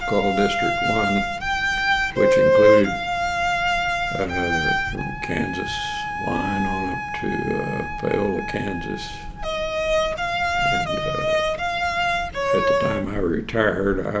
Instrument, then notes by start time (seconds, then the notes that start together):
violin
0.00 F5
1.40 G5
2.15 C5
2.83 F5
4.29 G5
4.97 G#5
9.43 D#5
10.17 F5
10.85 D#5
11.57 F5
12.33 C#5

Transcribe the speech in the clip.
called District 1, which included uh, from Kansas line on up to uh, Paola, Kansas. And uh, at the time I retired, I